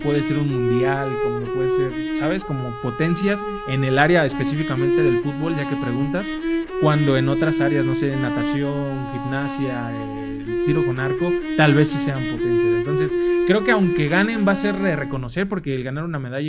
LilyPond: \new Staff \with { instrumentName = "viola" } { \time 4/4 \tempo 4 = 126 dis'4 fis'4 gis'4 fis'4 | dis'4 gis'2.~ | gis'4 cis'8 dis'8 f'4 cis'4~ | cis'4 dis'8 e'8 fis'8 dis'8 e'4~ |
e'4 d'4 cis'2~ | cis'2 f'4 fis'8 f'8 | dis'4 cis'8 dis'8 f'4 fis'8 f'8~ | f'8 fis'8 f'8 dis'8 cis'2 | }